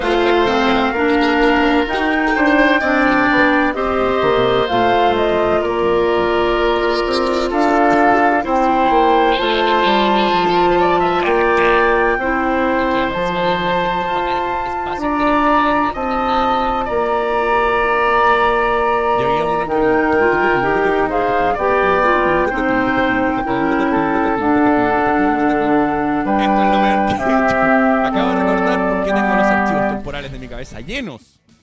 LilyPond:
<<
  \new Staff \with { instrumentName = "flute" } { \time 4/4 \tempo 4 = 64 f''2 g''2 | dis''4 f''8 dis''8 d''2 | f''4 g''4 a''2 | g''2 a''2 |
ais''4 a''4 ais''2~ | ais''4 g''4. f''8 g''4~ | g''2 fis''2 | g''4 e''4 d''2 | }
  \new Staff \with { instrumentName = "oboe" } { \time 4/4 c''4 ais'4. c''8 d''4 | c''2 ais'2 | a'4 c''2~ c''8 d''16 e''16 | d''4 c''2. |
d''4 dis''4 d''2~ | d''4 ais'4. c''8 d''4 | c''4 ais'8 a'2~ a'8 | b'4 g'4 a'4 g'4 | }
  \new Staff \with { instrumentName = "clarinet" } { \time 4/4 f'8 c'8 d'4 dis'4 d'4 | g'4 f'2.~ | f'4 e'4 f'2~ | f'4 e'4 f'2~ |
f'1~ | f'4 dis'8 f'8 g'8 gis'8 g'8 f'8 | dis'4 e'4 d'2~ | d'4 c'2 b4 | }
  \new Staff \with { instrumentName = "bassoon" } { \time 4/4 a4 ais4 dis'8 d'8 c'8 b8 | c'8 ais8 a4 ais4. c'8 | d'4 c'8 ais8 a8 g8 f4 | ais4 c'4 f4 f'4 |
d'4 c'4 ais2~ | ais4 dis4 dis'4 b4 | c'4 cis'4 d'4 d4 | g4 c'4 fis4 g4 | }
>>